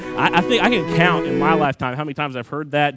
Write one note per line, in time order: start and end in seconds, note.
0.00 0.82 B2
0.00 0.83 D#4
0.00 0.87 F#4
0.00 1.66 B4
0.82 1.24 E3
0.82 1.66 E4
0.82 1.27 G#4
1.24 1.65 F#3
1.24 1.66 A4